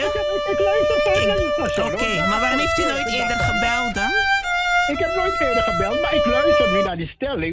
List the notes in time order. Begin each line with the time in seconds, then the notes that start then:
0.00 D5
1.96 E5
2.95 F5
3.95 G5
4.43 F5
4.94 E5
5.90 D5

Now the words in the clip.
Ik, ik, ik, luister van het Oké, maar waarom heeft u nooit eerder gebeld dan? Ik heb nooit eerder gebeld, maar ik luister nu naar die stelling.